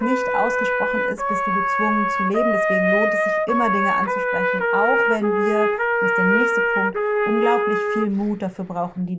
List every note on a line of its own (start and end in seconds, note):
0.00 1.15 B4
1.17 2.33 C#5
2.34 3.47 D#5
3.47 4.05 C#5
4.06 4.59 B4
4.59 5.17 A#4
5.21 5.78 G#4
5.78 6.93 A#4
6.94 8.10 G#4